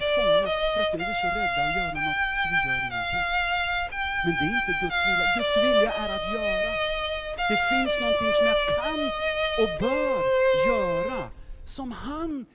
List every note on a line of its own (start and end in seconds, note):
0.00 0.45 D5
0.45 0.94 D#5
0.99 1.94 F5
1.94 2.90 G5
2.90 3.88 F5
3.91 4.89 G5
4.90 5.39 F5
5.39 5.88 D5
5.88 7.36 D#5
7.37 7.85 F5
7.85 8.81 D5
8.81 9.79 D#5
9.80 11.28 C5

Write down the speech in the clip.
fångna för att då är vi så rädda att göra något så vi gör ingenting. Men det är inte Guds vilja. Guds vilja är att göra. Det finns någonting som jag kan och bör göra som han